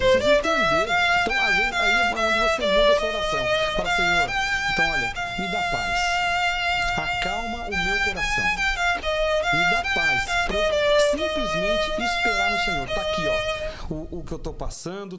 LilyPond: \new Staff \with { instrumentName = "violin" } { \time 4/4 \tempo 4 = 140 c''8 d''8 e''4 f''4 g''4 | f''4 e''4 d''4 dis''4~ | dis''4 f''4 g''2 | f''1~ |
f''2 g''4 gis''4 | g''8 f''8 dis''4 f''4 g''4 | f''8 dis''8 d''4 dis''2 | f''2 dis''2 | }